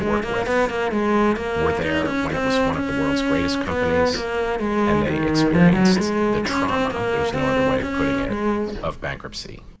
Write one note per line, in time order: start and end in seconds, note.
0.00 0.23 G#3
0.23 0.46 A#3
0.46 0.69 B3
0.69 0.91 A#3
0.91 1.36 G#3
1.36 1.82 A#3
1.83 2.06 D#4
2.06 2.29 C#4
2.32 2.74 C4
2.74 3.66 C#4
3.67 4.13 B3
4.15 4.59 A#3
4.59 5.05 G#3
5.08 5.53 D#3
5.53 5.73 F3
5.73 5.96 F#3
5.98 6.44 G#3
6.48 6.69 C#4
6.69 6.90 C4
6.90 7.33 A#3
7.33 7.79 C4
7.81 8.28 C#4
8.28 8.74 G#3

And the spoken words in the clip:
work with were there when it was one of the world's greatest companies and they experienced the trauma, there's no other way of putting it, of bankruptcy.